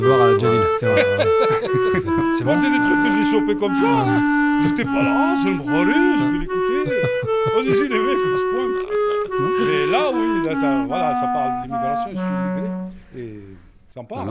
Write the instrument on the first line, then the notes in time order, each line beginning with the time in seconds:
clarinet
0.00 G4
0.40 A4
0.81 B4
1.21 A4
1.63 F#4
2.02 E4
2.42 D4
3.63 C#4
4.02 D4
4.81 C#4
5.63 D4
6.45 F#4
6.86 B4
7.25 A4
7.64 G4
7.88 F#4
8.86 G#4
9.28 F#4
10.08 E4
10.48 C#4
10.86 B3
11.68 A#3
12.11 F#3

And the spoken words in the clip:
devoirs à la Jalil. Voilà. Euh, c'est Moi, bon c'est des trucs que j'ai chopés comme ça. hein. J'étais pas là, ah, c'est le Mghari, je peux l'écouter. Allez-y, les mecs, on se pointe. Non. Mais là, oui, là, ça, voilà, ça parle de l'immigration. Je suis immigré et ça me Ah parle.